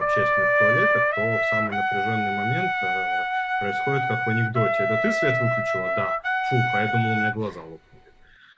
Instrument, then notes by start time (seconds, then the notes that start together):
trumpet
0.00 D5
1.12 E5
1.71 F#5
4.54 E5
6.23 F#5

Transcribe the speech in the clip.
общественных туалетах, то в самый напряженный момент э, происходит, как в анекдоте. Это ты свет выключила? Да. Фух, а я думал, у меня глаза лопнули.